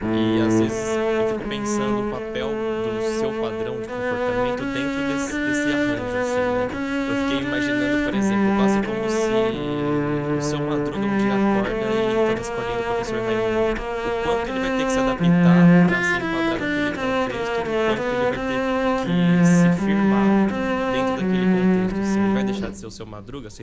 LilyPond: \new Staff \with { instrumentName = "cello" } { \time 4/4 \tempo 4 = 85 a,4 a4 gis4 a4~ | a4. b4 cis'4 d'8~ | d'8 b4 cis'4 d'4 g8~ | g8 a4 d2 g8~ |
g8 a4 ais4 a4 ais8~ | ais8 c'4 f4 f'8 e'8 d'8 | c'8 ais8 a8 b8 c'4 f4 | g4 c'4 fis4 g4 | }